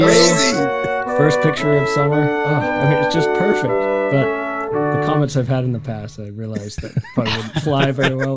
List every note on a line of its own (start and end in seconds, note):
0.00 0.52 A3
0.00 0.53 A4
0.00 1.05 C#5
0.00 0.52 E5
0.52 1.04 A#3
0.52 1.57 F#4
0.52 1.04 F#5
1.04 1.56 B3
1.04 1.57 B4
1.04 1.56 D5
1.56 2.08 C#4
1.56 2.08 E4
1.56 2.62 A4
1.56 2.08 E5
2.08 4.16 D4
2.08 2.61 D4
2.08 2.61 F#5
2.61 3.14 B3
2.61 3.13 B4
2.61 3.13 G5
3.13 3.66 A3
3.13 3.64 F#4
3.13 3.66 F#5
3.64 4.18 G3
3.64 4.16 B4
3.64 4.72 E5
4.18 4.70 A3
4.18 4.72 C#4
4.18 5.23 A4
4.71 5.23 D3
4.71 5.24 F#4
4.71 5.25 D5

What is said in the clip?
crazy. First picture of summer. Oh, I mean, it's just perfect. But the comments I've had in the past, I realized that probably wouldn't fly very well